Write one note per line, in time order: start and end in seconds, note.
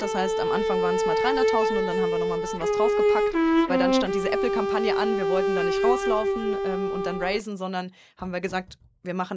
0.00 2.59 A4
2.61 3.33 G#4
3.33 3.68 E4
3.68 4.05 C4
4.06 7.39 G4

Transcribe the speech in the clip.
Das heißt, am Anfang waren es mal 300.000 und dann haben wir nochmal ein bisschen was draufgepackt, weil dann stand diese Apple-Kampagne an. Wir wollten da nicht rauslaufen ähm, und dann raisen, sondern haben wir gesagt, wir machen